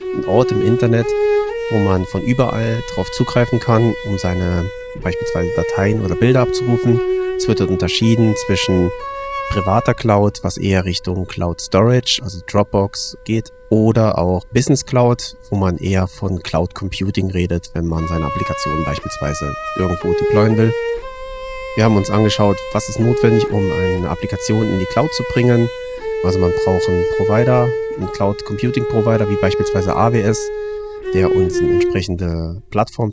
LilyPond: \new Staff \with { instrumentName = "viola" } { \time 4/4 \tempo 4 = 60 fis'4 gis'8 ais'8 b'2~ | b'4 ais'4 fis'2 | b'4 cis''4 b'2~ | b'1~ |
b'2 cis''4 dis''4 | gis'8 ais'8 c''2 gis'8 ais'8 | b'2 a'2 | gis'2. fis'8 f'8 | }